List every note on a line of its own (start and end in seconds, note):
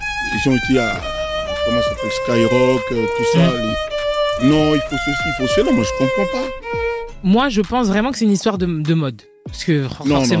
0.00 0.49 G#5
0.50 0.73 G5
0.73 0.98 F5
1.02 1.47 D#5
1.47 1.96 D5
1.96 2.94 C5
2.95 3.41 A#4
3.41 3.89 D#5
3.90 4.39 D5
4.39 4.88 D#5
4.90 5.39 F5
5.39 5.62 D5
5.62 6.60 C5
6.62 7.10 A#4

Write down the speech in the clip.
ils ont été à, à- comment ça s'appelle, Skyrock, euh, tout ça. Mm. les- Non, il faut ceci, il faut cela. Moi, je comprends pas. Moi, je pense vraiment que c'est une histoire de, de mode, parce que Non, forcément.